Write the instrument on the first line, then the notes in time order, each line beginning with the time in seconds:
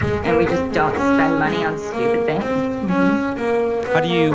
double bass
0.01 G#3
0.23 A#3
0.49 C4
0.70 G#3
0.97 C#4
1.44 G#3
1.92 A#3
2.40 C4
2.88 C#4
3.36 A#3
3.86 B3
4.08 A#3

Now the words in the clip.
and we just don't spend money on stupid things. Mm-hmm. How do you?